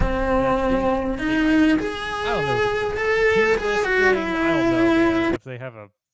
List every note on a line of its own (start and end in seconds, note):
0.00 1.18 C4
1.18 1.78 D#4
1.78 2.97 G#4
2.97 3.56 A4
3.57 3.84 G#4
3.84 4.14 F#4
4.14 5.32 E4